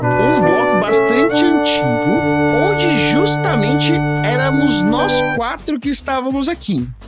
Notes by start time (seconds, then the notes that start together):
0.00 B2 D4 F#4 B4
0.41 B3 D5
0.86 A3 C#4 A4 E5
1.28 D4 F#5
2.16 D3
4.56 D4
4.94 B3 B4 G5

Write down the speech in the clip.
um bloco bastante antigo, onde justamente éramos nós quatro que estávamos aqui.